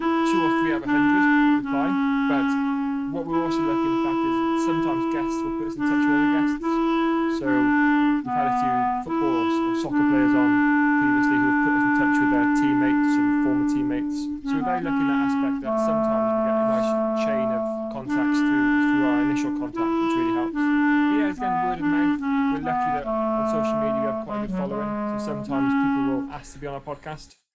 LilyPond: \new Staff \with { instrumentName = "clarinet" } { \time 4/4 \tempo 4 = 73 e'4 d'4 cis'2 | e'2. d'4 | e'4 d'4 b4 e'4 | d'1~ |
d'4. cis'16 b16 cis'4 a4~ | a2 d'2 | e'4 d'4 b8 d'8 cis'8 b8 | a4. gis16 fis16 gis4 cis'4 | }